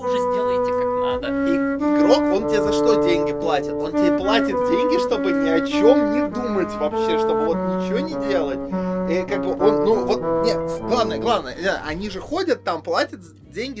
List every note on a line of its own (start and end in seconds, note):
0.00 1.20 B3
1.20 1.79 C#4
1.79 2.39 D4
2.39 3.89 D3
3.91 4.21 D4
4.21 4.50 C#4
4.50 5.10 B3
5.11 5.69 C#4
5.69 6.29 D4
6.31 6.90 G#3
6.90 7.50 A3
7.50 8.09 F#3
8.09 8.69 C#3
8.70 9.27 F#3
9.27 9.57 C#3
9.57 9.87 D3
9.90 10.19 B2
10.19 10.78 E3
10.78 11.38 A2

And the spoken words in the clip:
уже сделаете как надо. И игрок, он тебе за что деньги платит? Он тебе платит деньги, чтобы ни о чем не думать вообще, чтобы вот ничего не делать. И как бы он, ну вот, нет, главное, главное, они же ходят там, платят деньги